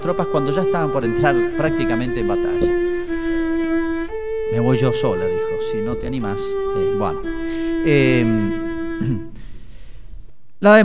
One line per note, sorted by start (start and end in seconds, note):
0.00 1.01 G4
1.01 1.52 F4
1.52 2.04 E4
2.05 3.07 F4
3.07 4.08 E4
4.08 6.15 A4
6.20 7.23 G4
7.23 9.30 E4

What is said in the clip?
tropas cuando ya estaban por entrar prácticamente en batalla. Me voy yo sola, dijo, si no te animas. Eh, bueno, eh, la